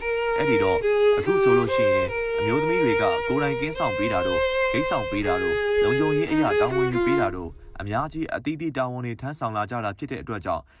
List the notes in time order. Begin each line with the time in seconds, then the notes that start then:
0.00 A#4
0.81 G#4
1.25 G4
1.67 C5
2.08 A#4
3.74 C5
5.22 G#4
6.28 D#4
6.48 G#4
6.71 F#4
6.93 F4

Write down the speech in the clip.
အဲ့ဒီတော့အခုဆိုလို့ရှိရင်အမျိုးသမီးတွေကကိုယ်တိုင်ကင်းဆောင်ပေးတာတို့ဂိတ်ဆောင်ပေးတာတို့လုံခြုံရေးအရာတာဝန်ယူပေးတာတို့အများကြီးအသီးသီးတာဝန်တွေထမ်းဆောင်လာကြတာဖြစ်တဲ့အတွက်ကြောင့်